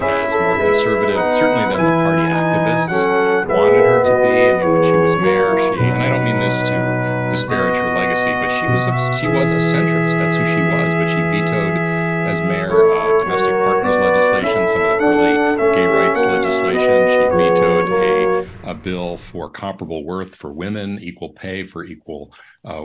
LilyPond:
<<
  \new Staff \with { instrumentName = "trumpet" } { \time 4/4 \tempo 4 = 104 e''2 fis''4 gis''4~ | gis''4 fis''4 e''4 dis''4 | cis''2 b'2~ | b'4 dis''2~ dis''8 e''8~ |
e''1~ | e''2 cis''2 | d''4 e''4 fis''4 e''4 | fis''8 e''8 dis''4 cis''2 | }
  \new Staff \with { instrumentName = "horn" } { \time 4/4 gis'8 a'8 b'2.~ | b'4 a'4 gis'4 fis'4 | gis'4 fis'8 e'8 dis'2~ | dis'4 b'2.~ |
b'1~ | b'2 a'4 ais'4 | b'4 a'2~ a'8 g'8 | fis'2 gis'4 fis'4 | }
  \new Staff \with { instrumentName = "trombone" } { \time 4/4 e'2 dis'4 e'4 | dis'4 cis'4 b2~ | b4 ais4 fis2~ | fis4 fis'2. |
gis'1~ | gis'2 e'4 fis'4~ | fis'4 e'4 d'4 cis'4~ | cis'4 b2 ais4 | }
  \new Staff \with { instrumentName = "tuba" } { \time 4/4 cis'4 gis4 b4 e4~ | e4 fis4 gis8 ais8 b4 | e4 fis4 b,2~ | b,4 b2 b,4 |
e1~ | e2 a4 fis4 | b4 cis'4 d'4 a4 | ais4 b4 f4 fis4 | }
>>